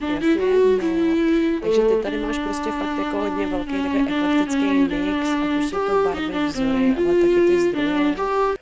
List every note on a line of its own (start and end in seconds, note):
0.01 0.21 D4
0.21 0.38 E4
0.38 0.79 F#4
0.81 1.62 E4
1.62 2.03 A3
2.06 3.67 D4
3.67 4.08 C#4
4.08 4.47 D4
4.47 4.87 C#4
4.90 5.71 D4
5.71 6.12 G4
6.13 6.32 D#4
6.32 6.52 D4
6.54 6.95 C4
6.96 7.74 F4
7.74 8.14 D4
8.17 8.56 G4